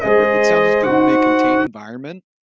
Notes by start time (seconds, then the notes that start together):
0.00 G#3 G#4 C5 D#5
0.83 D#4 F#4 F#5